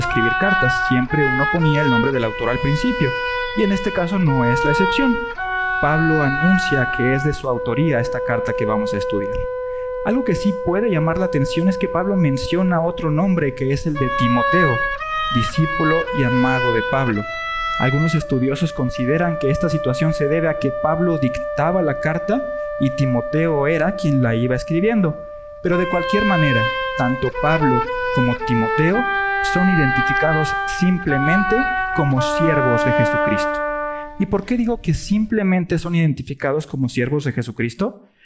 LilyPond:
\new Staff \with { instrumentName = "oboe" } { \time 4/4 \tempo 4 = 56 fis'4 gis'8 ais'8 b'2 | ais'4 fis'2 b'4~ | b'1~ | b'4 cis''4 dis''8 cis''8 b'4 |
e''4 d''2.~ | d''1 | c''4. b'16 a'16 b'8 a'8 g'4~ | g'4 fis'4 d'2 | }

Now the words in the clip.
escribir cartas. Siempre uno ponía el nombre del autor al principio, y en este caso no es la excepción. Pablo anuncia que es de su autoría esta carta que vamos a estudiar. Algo que sí puede llamar la atención es que Pablo menciona otro nombre que es el de Timoteo, discípulo y amado de Pablo. Algunos estudiosos consideran que esta situación se debe a que Pablo dictaba la carta y Timoteo era quien la iba escribiendo. Pero de cualquier manera, tanto Pablo como Timoteo son identificados simplemente como siervos de Jesucristo. ¿Y por qué digo que simplemente son identificados como siervos de Jesucristo?